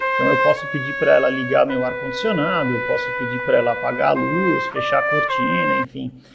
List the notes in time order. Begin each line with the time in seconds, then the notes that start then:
0.00 C5
0.54 C#5
1.68 B4
4.15 C5
4.74 D5
5.29 C5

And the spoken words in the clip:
Então eu posso pedir para ela ligar meu ar condicionado, eu posso pedir para ela apagar a luz, fechar a cortina, enfim,